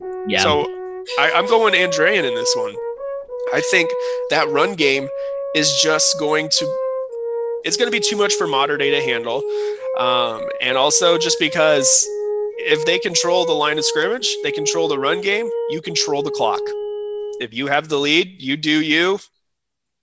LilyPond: \new Staff \with { instrumentName = "horn" } { \time 4/4 \tempo 4 = 110 fis'2 b'4 cis''4 | b'4 ais'8 cis''8 b'2 | ais'8. b'16 cis''2. | c''4 ais'4 gis'2 |
ais'4 gis'4 c''4 cis''8 c''8 | ais'4 c''4 gis'4 ais'4 | b'4 ais'4 gis'2 | ais'4 gis'2. | }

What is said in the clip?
Yeah. So I, I'm going Andrean in this one. I think that run game is just going to it's going to be too much for Mater Dei to handle. Um, and also just because if they control the line of scrimmage, they control the run game, you control the clock. If you have the lead, you do you.